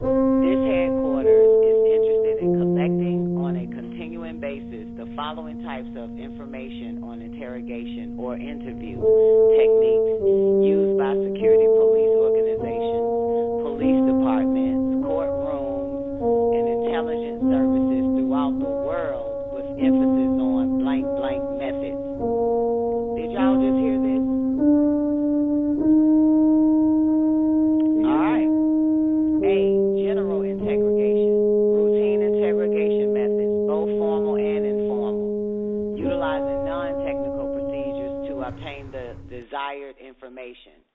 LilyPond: \new Staff \with { instrumentName = "tuba" } { \time 4/4 \tempo 4 = 50 c'4 a4 f4 ais4~ | ais2.~ ais8 a8~ | a8 g4 a4 ais4 c'8~ | c'8 cis'4 ais4 c'4 cis'8~ |
cis'8 c'4 cis'4 ais4 c'8~ | c'8 d'4 dis'2~ dis'8~ | dis'8 g4 gis2~ gis8~ | gis2 cis'2 | }